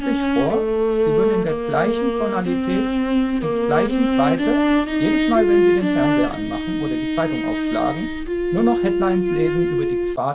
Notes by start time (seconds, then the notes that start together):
0.00 C#4
0.50 A3
1.46 A#3
2.45 C4
3.41 A#3
3.89 C4
4.38 D4
4.86 D#4
5.34 F4
5.81 D4
6.32 D#4
8.25 F4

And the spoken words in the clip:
sich vor, Sie würden in der gleichen Tonalität und gleichen Breite jedes Mal, wenn Sie den Fernseher anmachen oder die Zeitung aufschlagen, nur noch Headlines lesen über die Gefahr